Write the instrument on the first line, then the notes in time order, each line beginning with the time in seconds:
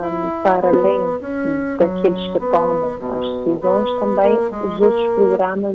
bassoon
0.00 E4
0.60 B3
1.20 C#4
1.79 F#3
2.38 B3
2.99 B2
3.60 B3
4.22 A#3
4.50 G#3
4.79 A#3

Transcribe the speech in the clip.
para além daqueles que tomam as decisões, também os outros programas